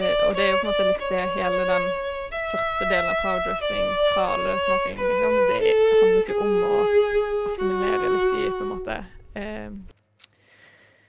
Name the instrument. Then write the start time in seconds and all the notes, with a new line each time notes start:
violin
0.00 D5
0.34 C#5
0.64 D5
0.99 C#5
2.31 E5
3.61 D5
4.26 C#5
4.97 B4
5.60 A4
6.27 G#4
7.57 F#4